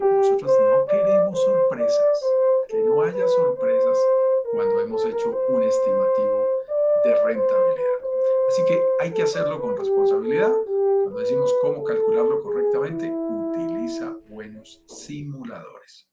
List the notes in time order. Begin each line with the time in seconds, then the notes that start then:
0.00 G4
0.45 C5
0.87 D5
1.32 C5
1.77 D5
2.21 C5
2.69 A4
3.12 B4
3.56 C5
4.44 A#4
4.90 A4
5.11 A#4
5.32 C5
6.67 D5
7.34 C5
7.76 B4
8.02 C5
9.11 A4
9.33 D5
9.58 B4
9.78 G4
10.22 A4
10.65 G4
11.11 B4
11.78 A4
12.44 G#4
12.88 E4